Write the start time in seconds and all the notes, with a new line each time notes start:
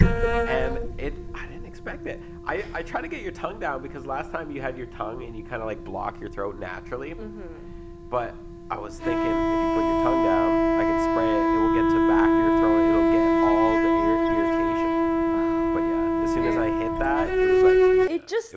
0.02 A#3
0.83 F4
9.04 E4
17.26 F#4